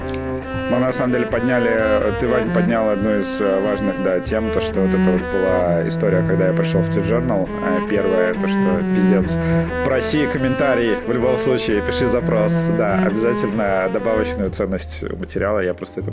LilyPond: \new Staff \with { instrumentName = "cello" } { \time 4/4 \tempo 4 = 133 c4 c'4 b8 a8 b4 | c'8 ais8 a8 f8 c'2~ | c'4. a4 fis4 b8~ | b8 e2.~ e8~ |
e8 gis4 a4 g4 fis8~ | fis8 e4 b8 a8 b8 c'4 | b8 a4. b4 e4~ | e8 fis8 gis4 ais4 b4 | }